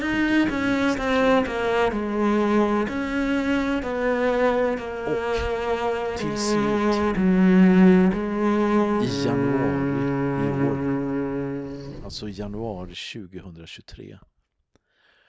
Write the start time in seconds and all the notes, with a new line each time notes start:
0.00 D#4
0.49 C#4
0.97 C4
1.46 A#3
1.91 G#3
2.87 C#4
3.82 B3
4.77 A#3
6.19 G#3
7.16 F#3
8.13 G#3
9.05 C#3